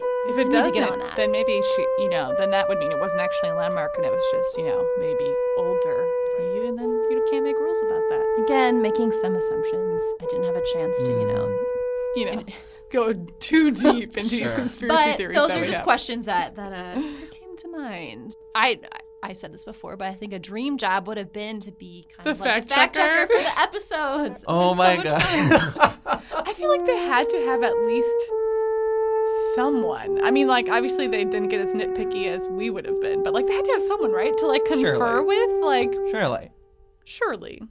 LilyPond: \new Staff \with { instrumentName = "horn" } { \time 4/4 \tempo 4 = 53 b'4 c''4 d''4. c''8 | b'2 a'2~ | a'4 b'2 a'4~ | a'1~ |
a'1~ | a'2.~ a'8 f'8 | ais'4 a'4. g'8 fis'4~ | fis'4 g'4 a'4 g'4 | }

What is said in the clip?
If it doesn't, get on that. then maybe she, you know, then that would mean it wasn't actually a landmark and it was just, you know, maybe older. Right. You, and then you can't make rules about that. Again, making some assumptions. I didn't have a chance to, you know. You know, go too deep into these Sure. conspiracy But theories. those are just have. questions that that uh, came to mind. I. I said this before, but I think a dream job would have been to be kind The of like fact the fact checker checker. for the episodes. Oh It's so my much god. I feel like they had to have at least someone. I mean, like obviously they didn't get as nitpicky as we would have been, but like they had to have someone, right, to like confer Surely. with. Like, Surely. Surely.